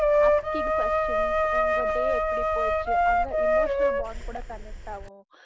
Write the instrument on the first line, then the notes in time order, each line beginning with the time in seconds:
flute
0.00 D5
0.42 D#5
2.85 F5
3.30 D#5
3.66 C#5